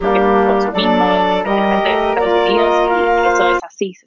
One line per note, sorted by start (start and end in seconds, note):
0.00 0.72 G3
0.00 0.72 A#3
0.00 0.73 D4
0.00 0.71 G4
0.72 1.44 F#3
0.72 1.45 D4
0.72 1.44 A4
0.72 1.44 D5
1.44 1.81 G3
1.44 2.17 G4
1.44 3.23 A#4
1.44 2.17 D#5
1.83 2.15 A3
2.15 3.59 A#3
2.15 3.60 F4
2.15 2.54 D5
2.55 2.89 D#5
2.89 3.60 F5
3.23 3.59 C5